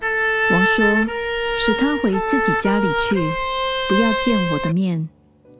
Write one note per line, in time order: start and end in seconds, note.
0.01 1.06 A4
1.06 2.11 A#4
2.12 2.63 A4
2.63 3.14 A#4
3.14 4.72 C5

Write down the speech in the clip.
王说：“使他回自己家里去，不要见我的面。”